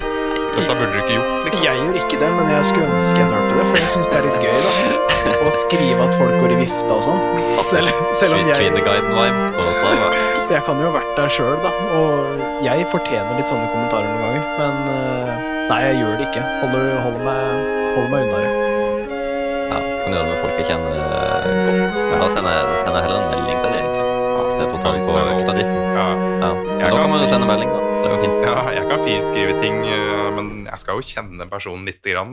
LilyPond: <<
  \new Staff \with { instrumentName = "violin" } { \time 4/4 \tempo 4 = 63 dis''2 f''2 | dis''4 d''4 c''4 ais'4 | d''4 e''4 f''4 d''4~ | d''4 f''2. |
g''2 gis''2 | f''2 fis''4. e''8 | dis''2 cis''2 | dis''4 b'4 ais'2 | }
  \new Staff \with { instrumentName = "horn" } { \time 4/4 ais'4 c''4. ais'8 a'8 ais'8 | c''4. ais'4 a'8 f'4 | ais'2 c''4 ais'4~ | ais'1~ |
ais'2 gis'4 c''4 | cis''2. b'8 cis''8~ | cis''8 b'16 ais'16 b'4 ais'2~ | ais'4. gis'8 g'2 | }
  \new Staff \with { instrumentName = "trombone" } { \time 4/4 g'2 f'4 c'4 | f'2. d'4 | f'4 g'4 f'2~ | f'4 d'2. |
dis'2. gis'4~ | gis'2 fis'8 ais'8 gis'8 fis'8~ | fis'1 | dis'1 | }
  \new Staff \with { instrumentName = "cello" } { \time 4/4 dis'8 d'8 c'8 ais8 a8 g8 f8 g8 | a4 ais4 f4 ais,4 | ais4 a8 g8 a4 ais4~ | ais1 |
dis'4 cis'4 c'4 gis4 | cis'4 b4 ais8 fis8 gis8 ais8 | b4 b,4 fis2 | g4 gis4 dis2 | }
>>